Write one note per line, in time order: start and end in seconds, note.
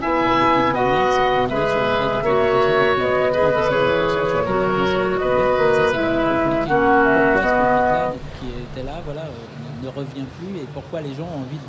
0.00 1.49 B3
0.00 0.74 E4
0.00 0.74 E5
0.00 0.74 G#5
0.74 1.48 F#4
0.74 1.48 D#5
0.74 1.48 F#5
1.48 2.21 G#3
1.48 2.25 G#4
1.48 2.23 B4
1.48 2.96 E5
2.21 2.96 A#3
2.21 3.33 F#4
2.21 3.32 C#5
2.97 3.72 B3
2.97 3.70 D#5
3.32 3.52 G#4
3.32 4.43 B4
3.53 3.70 A4
3.70 4.46 E3
3.70 4.44 G#4
3.70 5.17 C#5
4.45 5.20 F#3
4.45 5.93 F#4
4.45 5.19 A#4
5.17 5.57 B3
5.17 6.67 B4
5.17 5.91 D#5
5.57 5.94 A#3
5.92 6.68 G#3
5.92 6.67 E4
5.92 6.66 E5
6.66 7.40 A#3
6.66 7.41 C#4
6.66 8.15 F#4
6.66 7.03 F#5
7.03 7.40 E5
7.40 8.15 B3
7.40 8.15 D#5